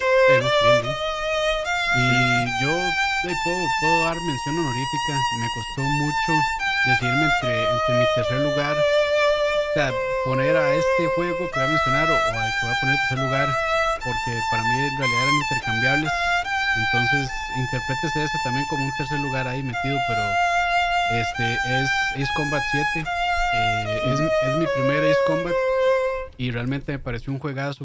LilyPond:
\new Staff \with { instrumentName = "violin" } { \time 4/4 \tempo 4 = 73 c''8 d''8 dis''4 f''4 g''4 | a''4 ais''2 a''4 | g''8 f''8 dis''4 d''2 | c''2 e''4 g''4 |
e''4 a''4~ a''16 c'''8 a''16 g''8 f''8 | g''4 a''2. | f''2 g''4 gis''4 | f''4 dis''4 cis''4 c''4 | }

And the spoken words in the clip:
pero bien, bien. Y yo puedo, puedo dar mención honorífica. Me costó mucho decidirme entre, entre mi tercer lugar. O sea, poner a este juego que voy a mencionar o, al que voy a poner en tercer lugar. Porque para mí en realidad eran intercambiables. Entonces, interprétese ese también como un tercer lugar ahí metido. Pero este es Ace Combat 7. Eh, es, es, mi primer Ace Combat. Y realmente me pareció un juegazo.